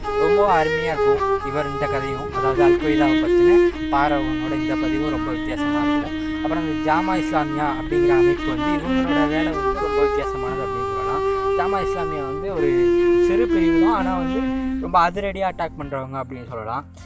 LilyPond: \new Staff \with { instrumentName = "viola" } { \time 4/4 \tempo 4 = 129 gis'4 ais'4 gis'8 g'8 gis'4~ | gis'4 g'8 f'8 dis'4 f'4 | dis'1 | d'4 dis'2.~ |
dis'4 f'4 dis'8 d'8 c'8 d'8 | dis'8 g'8 gis'4 g'2~ | g'2. f'4~ | f'4 e'4 c'2 | }